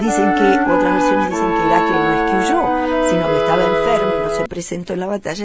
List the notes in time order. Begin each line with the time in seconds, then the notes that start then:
0.00 D4 A4 F#5
0.34 C#4
0.65 B3 B4 G#5
1.28 A3 E4 C#5 A5
1.91 F#5
2.56 B3 D#4 B4
2.90 E5
3.21 E3 G#4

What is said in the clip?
Dicen que, otras versiones dicen que Heracles no es que huyó, sino que estaba enfermo y no se presentó en la batalla.